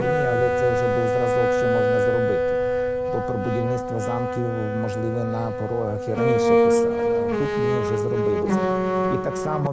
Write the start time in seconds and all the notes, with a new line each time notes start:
0.00 B3
6.15 A#3
7.32 G#3
8.49 F#3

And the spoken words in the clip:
ні, але це вже був зразок, що можна зробити. Бо про будівництво замків, можливо, на порогах і раніше писали. А тут він вже зробив це. І так само